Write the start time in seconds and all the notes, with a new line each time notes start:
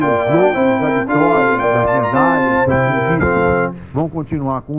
0.00 A#3 F4 D5 G5
0.27 E4
0.40 D4
0.53 C4 E4 C5
0.79 A#4
1.06 D4 F4 A4 F5
1.34 C4
1.59 A#3 D5 G5
1.87 A5
2.02 A#5
2.12 C4 C5 A5
2.66 C3 E4 G5
2.93 A#4
3.19 F3 C4 A4 F5